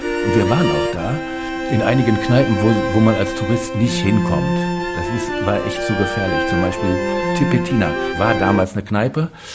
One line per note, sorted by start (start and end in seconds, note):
0.00 0.48 D4
0.00 0.96 F4
0.00 0.45 A#4
0.00 0.96 A#5
0.45 0.95 A#3
0.45 0.93 D5
0.95 3.83 C4
0.95 3.85 E4
0.95 5.31 C5
0.95 3.86 G5
3.84 4.80 F3
3.84 6.24 F4
3.84 5.74 A5
4.80 5.04 F4
5.04 5.28 E4
5.28 5.49 D4
5.28 6.25 D5
5.49 5.73 C4
5.74 6.24 A#3
5.74 6.69 G5
6.24 6.48 C4
6.24 6.72 E4
6.24 7.92 C5
6.49 6.73 A#3
6.69 6.96 A3
6.69 8.17 F4
6.69 7.65 A5
6.96 7.20 G3
7.22 7.67 F3
7.67 8.15 C4
7.67 8.64 G5
7.92 8.16 G4
8.15 8.63 C3
8.15 8.64 E4
8.15 8.41 C5
8.42 8.64 A#4